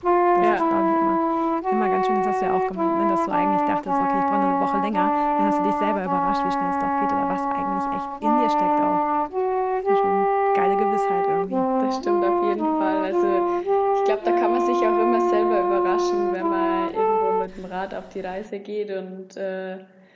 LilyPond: \new Staff \with { instrumentName = "saxophone" } { \time 4/4 \tempo 4 = 110 f'4 e'2 fis'4~ | fis'4 e'4 d'4 cis'4~ | cis'4 d'2 cis'4~ | cis'2. d'4~ |
d'4 fis'4 g'2~ | g'4 c'4 f'4 dis'4 | f'4 g'4 f'2~ | f'2 e'4 a'4 | }